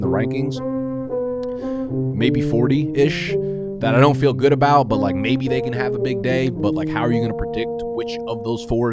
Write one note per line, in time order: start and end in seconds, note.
0.01 0.55 C3
0.55 1.09 C4
1.09 1.61 B3
1.61 1.88 C4
1.89 2.16 C3
2.19 2.73 D3
2.73 3.00 D#3
3.00 3.27 F3
3.27 3.80 G3
3.80 4.89 C3
4.89 5.43 C4
5.47 5.73 A#3
5.73 5.98 G#3
5.98 6.25 G3
6.28 6.55 F3
6.56 7.08 D#3
7.08 8.72 A#3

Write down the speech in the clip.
the rankings, maybe 40 ish that I don't feel good about, but like maybe they can have a big day. But like, how are you going to predict which of those four